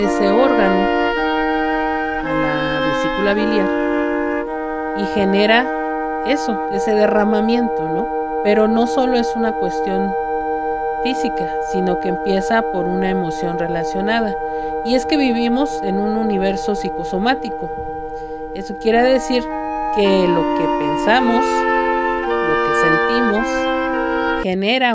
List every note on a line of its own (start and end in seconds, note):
0.00 1.11 D4
0.00 1.15 F4
0.00 2.23 A#4
0.00 1.14 F5
1.14 2.22 D#4
1.14 3.37 D#4
1.14 2.22 G5
2.22 3.33 C4
2.22 3.37 C5
2.22 4.44 G#5
3.34 4.45 D4
3.34 4.48 F4
3.34 21.15 A#4
4.44 6.68 D#4
4.44 20.01 D#4
4.44 19.44 G5
6.70 18.92 D#3
18.93 20.04 D#4
19.49 20.03 G#5
20.01 21.15 D4
20.01 23.35 F4
20.01 21.09 A#5
21.09 22.21 A5
21.16 22.24 C4
21.16 22.27 A4
22.21 23.35 A#3
22.21 24.43 G5
22.29 23.34 D5
23.34 24.44 C4
23.34 24.44 E4
23.34 23.89 C5
23.93 24.44 A#4